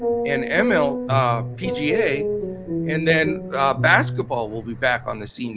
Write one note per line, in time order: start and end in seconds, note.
0.00 0.54 A#3
0.55 1.08 B3
1.08 1.62 B2
1.64 1.87 B3
1.87 2.14 A3
2.14 2.40 G#3
2.40 2.67 F#3
2.67 3.20 E3
3.24 3.76 F#3
3.76 4.30 B2